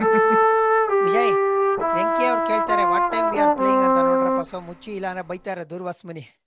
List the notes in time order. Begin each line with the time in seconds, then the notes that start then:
0.00 A4
0.89 G4
1.80 E4
2.68 F4
3.11 E4
3.34 D4
3.56 C4